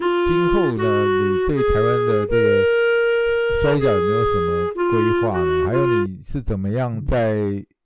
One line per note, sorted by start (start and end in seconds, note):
0.00 0.74 F4
0.75 1.51 F#4
1.53 2.28 G#4
2.28 3.78 A#4
3.78 4.73 G#4
4.75 5.30 F4
5.30 5.68 F#4
5.70 6.06 F4